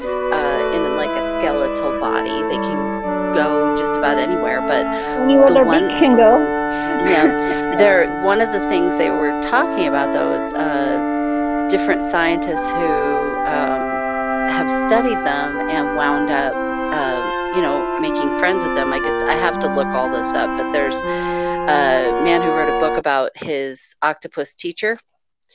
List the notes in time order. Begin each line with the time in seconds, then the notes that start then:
0.00 B3 F#4 B4 D5
0.50 A3
1.00 G#3 E4 E5
1.51 D5
2.01 A3 A4 C#5
2.51 G3
3.02 F#3 D4 D5
3.53 D3
4.00 A3 E5
4.50 C#4
5.00 D3 D4 F#5
8.56 D4
9.50 C#4 E4 E5
10.50 D4 F5
12.51 B3 G4 G5
13.47 C4 E5
14.50 C5
14.99 G5
15.51 B3 D4
16.51 C4 E4 C5
17.00 F4 A5
17.51 E4
18.01 D4 D5
18.50 C4
19.01 A#3 G5
19.51 G3
19.99 C4 E4 C5
21.01 F3 F4 G#5
22.00 A#3 C#5 F#5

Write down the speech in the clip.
uh, in like a skeletal body, they can go just about anywhere. But Anywhere the their one, beak can go. yeah, they're one of the things they were talking about those uh, different scientists who um, have studied them and wound up, um, you know, making friends with them. I guess I have to look all this up, but there's a man who wrote a book about his octopus teacher.